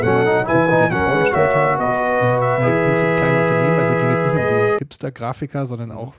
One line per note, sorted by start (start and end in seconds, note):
0.00 0.48 F#3
0.00 0.25 C#4
0.00 0.43 A4
0.00 0.45 F#5
0.25 0.44 D#4
0.44 0.89 E3
0.44 0.66 E4
0.44 0.89 B4
0.44 0.90 G#5
0.69 0.90 D#4
0.89 1.10 F#3
0.89 1.30 C#4
0.89 1.12 A#4
0.89 1.33 F#5
1.10 1.32 G#3
1.10 1.32 B4
1.30 1.77 A#3
1.30 2.61 F#4
1.30 1.76 C#5
1.30 1.76 E5
1.77 2.20 B3
1.77 4.79 B4
1.77 2.40 D#5
2.20 2.63 B2
2.40 4.35 E5
2.62 4.37 E3
2.62 4.79 G#4
4.35 4.79 G#3
4.35 4.78 D#5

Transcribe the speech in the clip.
die neuen Lizenzmodelle vorgestellt haben. Auch äh, ging es um kleine Unternehmen, also ging jetzt nicht um die Hipster-Grafiker, sondern auch